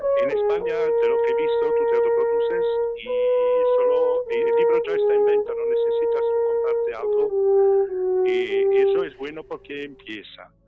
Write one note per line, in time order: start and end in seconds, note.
0.00 0.29 C#5
0.29 0.60 G#4
0.61 3.03 A#4
3.05 4.26 B4
4.26 4.83 A#4
4.83 5.44 G#4
5.45 6.97 A#4
6.99 7.28 G#4
7.28 7.88 G4
7.88 8.48 F#4
8.48 9.08 G4